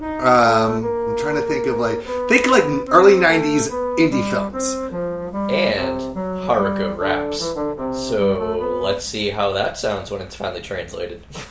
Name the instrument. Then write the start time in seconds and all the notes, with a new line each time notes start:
bassoon
0.00 D#4
0.43 A3
0.81 A#3
2.05 B3
2.85 C4
3.27 A3
3.68 B3
4.10 G3
4.51 C4
4.91 F3
5.31 G3
5.75 C3
6.14 F#3
6.55 G3
6.99 D3
7.39 E3
7.55 D3
7.76 C3
8.19 G3
8.38 A3
8.58 B3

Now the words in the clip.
Um, I'm trying to think of like think like early '90s indie films. And Haruko raps. So let's see how that sounds when it's finally translated.